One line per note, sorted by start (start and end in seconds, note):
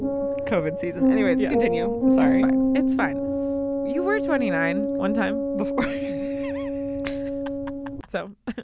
0.00 0.99 C#4
0.99 1.49 C4
1.52 2.00 A#3
2.00 2.99 C4
2.99 7.99 C#4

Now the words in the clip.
COVID season. Anyways, Yeah. continue. I'm sorry. It's fine. It's fine. You were 29 one time before. so,